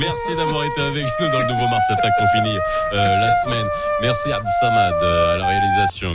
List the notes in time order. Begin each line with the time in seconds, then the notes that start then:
0.00 A#4
0.99 D#5
1.49 F#5
1.97 F5
2.44 D#5
2.96 F5
3.44 D5
4.44 F5
4.89 D5
5.41 G5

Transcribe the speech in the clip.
Merci d'avoir été avec nous dans le nouveau Mars Attack. On finit euh, la semaine. Merci à Abd Samad euh, à la réalisation.